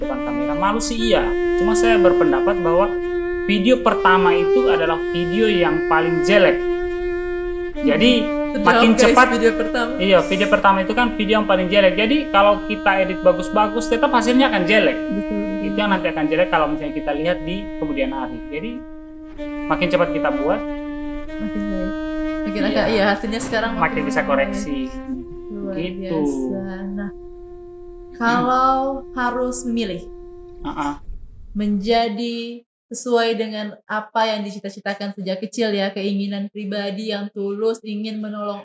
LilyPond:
\new Staff \with { instrumentName = "viola" } { \time 4/4 \tempo 4 = 62 d'4 f'2. | g'4 f'2. | d'4 dis'4. d'8 dis'4~ | dis'1~ |
dis'1 | d'2 dis'2 | c'2 f'2~ | f'1 | }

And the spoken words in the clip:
depan kamera. Malu sih iya, cuma saya berpendapat bahwa video pertama itu adalah video yang paling jelek. Jadi Makin Terjawab, guys, cepat. video pertama. Iya, video pertama itu kan video yang paling jelek. Jadi kalau kita edit bagus-bagus, tetap hasilnya akan jelek. Betul. Itu yang nanti akan jelek kalau misalnya kita lihat di kemudian hari. Jadi makin cepat kita buat, Makin baik. Makin Iya. akan, iya hasilnya sekarang makin bisa baik. koreksi. Hmm. Luar Gitu. biasa. Nah, kalau harus memilih Uh-uh. menjadi sesuai dengan apa yang dicita-citakan sejak kecil ya, keinginan pribadi yang tulus ingin menolong